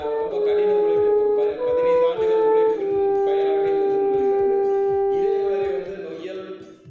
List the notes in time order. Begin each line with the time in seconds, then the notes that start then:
0.00 A4
0.30 G#4
1.57 B4
2.15 A4
2.77 G4